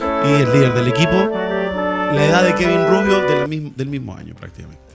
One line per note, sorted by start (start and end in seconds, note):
0.00 0.41 A3
0.00 0.41 C#4
0.00 1.31 E4
0.00 0.42 A4
0.41 0.85 G#3
0.41 0.84 B3
0.41 0.87 B4
0.84 1.71 A3
0.84 1.29 C#5
0.90 1.32 A3
1.29 2.14 F#3
1.29 1.49 F#4
1.29 2.16 D5
1.49 1.71 G4
1.73 2.60 D4
1.73 2.15 A4
2.14 2.80 G3
2.14 2.37 G4
2.14 2.62 B4
2.40 2.62 A4
2.62 3.03 G4
2.62 3.46 B4
2.62 3.05 E5
2.83 3.03 A3
3.03 3.46 B3
3.03 3.46 F#4
3.03 3.46 D5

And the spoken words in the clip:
y es líder del equipo. La edad de Kevin Rubio de la del mismo año prácticamente.